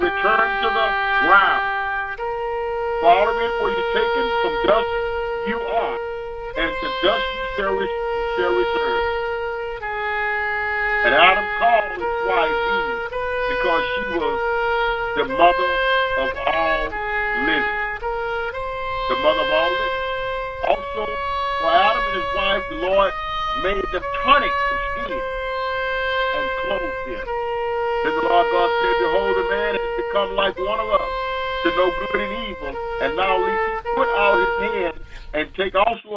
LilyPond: \new Staff \with { instrumentName = "oboe" } { \time 4/4 \tempo 4 = 55 g'2 ais'2~ | ais'2 c''4 ais'4~ | ais'4 gis'2 ais'4 | b'4 ais'4 c''4 cis''8 gis'8~ |
gis'8 ais'8 c''2 cis''4~ | cis''4 dis''4 cis''4 c''4~ | c''4 ais'2. | c''2 ais'8 a'8 ais'4 | }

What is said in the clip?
return to the ground. For out of it were you taken, from dust you are, and to dust you shall, re- shall return. And Adam called his wife Eve because she was the mother of all living. The mother of all living. Also, for Adam and his wife, the Lord made them tunics of skin and clothed them. Then the Lord God said, Behold, the man has become like one of us to know good and evil. And now, at least he put out his hand and take also